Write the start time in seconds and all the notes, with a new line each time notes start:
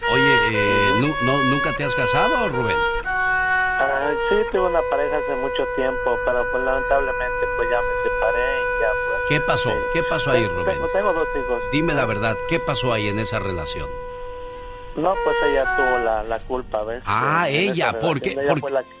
0.01 A#4
0.53 B4
1.03 C#5
1.81 B4
2.52 A#4
3.04 F#4
4.01 A#4
4.54 B4
15.13 A#4
15.63 F#4